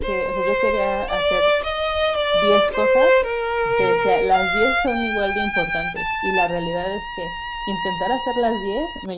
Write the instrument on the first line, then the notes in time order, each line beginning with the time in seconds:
violin
0.02 C5
1.08 D5
1.63 D#5
2.15 D5
2.73 C5
3.23 A#4
4.33 F5
4.86 G5
5.95 A5
6.48 A#5